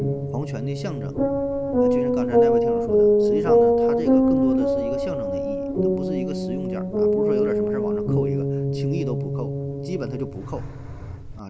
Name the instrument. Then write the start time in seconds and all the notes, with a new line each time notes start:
tuba
0.00 C#3
1.17 C#4
1.73 B3
2.31 A#3
2.87 G#3
3.46 A#3
4.05 C4
4.58 C#4
5.76 F#3
6.92 G#3
8.07 C#3